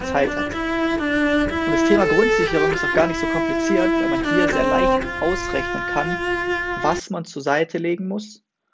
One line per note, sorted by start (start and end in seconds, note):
0.00 0.23 C4
0.26 0.51 D4
0.52 0.98 E4
0.98 1.48 D4
1.49 1.99 E4
1.99 2.47 A4
2.47 2.72 G4
2.73 2.98 F4
3.01 4.24 E4
4.24 4.49 D4
4.51 5.01 C4
5.02 7.00 F4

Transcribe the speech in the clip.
Zeit hat. Und das Thema Grundsicherung ist auch gar nicht so kompliziert, weil man hier sehr leicht ausrechnen kann, was man zur Seite legen muss